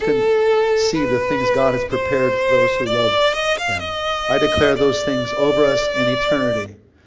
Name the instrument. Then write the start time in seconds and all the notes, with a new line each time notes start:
violin
0.00 A4
0.93 B4
1.90 C5
2.86 D5
3.33 D#5
3.57 F5
3.79 D#5
4.76 D5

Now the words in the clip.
conceived, the things God has prepared for those who love Him. I declare those things over us in eternity.